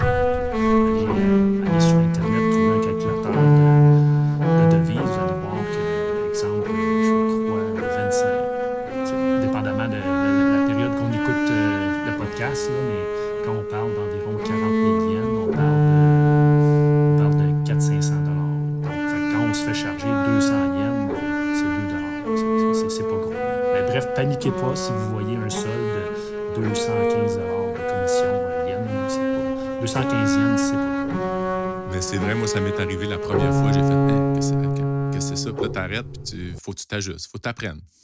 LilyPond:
\new Staff \with { instrumentName = "double bass" } { \time 4/4 \tempo 4 = 54 b8 a8 g8 e8 a4 d4 | e8 fis8 gis4 a4 b4 | c'4 cis'4 d'4 gis4~ | gis4 a4 d2~ |
d4 d'4 cis'4 d'4 | a4 b4 fis4 gis4 | ais4 b4 c'4 cis'4 | fis4 gis4 cis2 | }